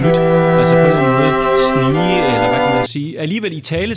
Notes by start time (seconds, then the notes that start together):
0.00 E3 B3 G4 E5
0.97 C4
1.93 B3 D4 F5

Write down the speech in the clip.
nyt. Altså på en eller anden måde snige, eller hvad kan man sige, alligevel i tale